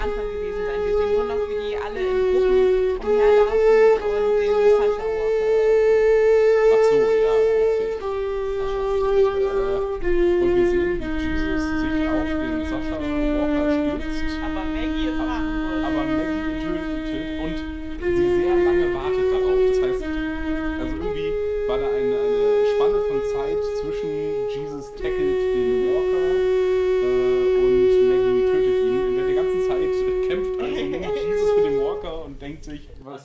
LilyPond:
\new Staff \with { instrumentName = "viola" } { \time 4/4 \tempo 4 = 60 gis'2 fis'4 gis'8 a'8 | gis'4 a'2. | g'2 f'4 dis'4~ | dis'4 d'4 dis'2~ |
dis'2 f'4 fis'4 | dis'4 gis'2.~ | gis'4 fis'2.~ | fis'2. gis'4 | }